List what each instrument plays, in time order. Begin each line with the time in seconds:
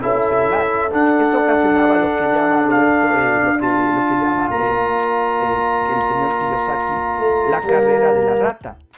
0.00 tuba C#4, trombone E4, horn A4, trumpet E5
0.90 trombone D4, tuba D4, trumpet F#5
2.70 trumpet F5
3.59 trombone F4, horn D5, trumpet A5
4.50 tuba A#3, trumpet A#5
7.18 tuba A3
7.63 tuba G3, trombone A#3